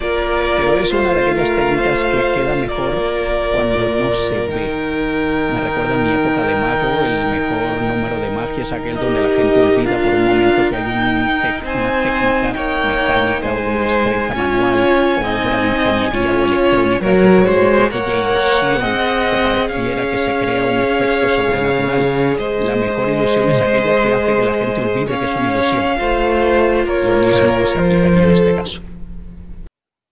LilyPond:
<<
  \new Staff \with { instrumentName = "violin" } { \time 4/4 \tempo 4 = 67 d''4 f''2 d''4~ | d''4 g''2.~ | g''2 dis''4 f''4 | g''4 gis''4 g''4 gis''4~ |
gis''2. cis''4 | fis''2 f''2~ | f''4 dis''2. | f''2 cis''4 c''4 | }
  \new Staff \with { instrumentName = "violin" } { \time 4/4 ais'4 c''8 ais'8 c''4 ais'4~ | ais'1~ | ais'1~ | ais'4 c''4 cis''4 c''4 |
cis''4 dis''4 cis''4 ais'8 c''8 | cis''4 dis''4 cis''2~ | cis''4 c''2. | cis''4 c''4 ais'4. a'8 | }
  \new Staff \with { instrumentName = "viola" } { \time 4/4 f'1~ | f'4 dis'2.~ | dis'2 g'4 f'4 | dis'1 |
f'4 dis'4 f'4 fis'4 | ais'4 gis'2.~ | gis'1~ | gis'4 f'2. | }
  \new Staff \with { instrumentName = "cello" } { \time 4/4 ais4 a2 ais4 | ais,4 dis2.~ | dis2 dis'4 d'4 | dis'4 c'4 ais4 gis4 |
cis'4 c'4 cis'4 fis8 gis8 | ais4 c'4 cis'2 | cis4 gis2. | cis'4 a4 ais4 f4 | }
>>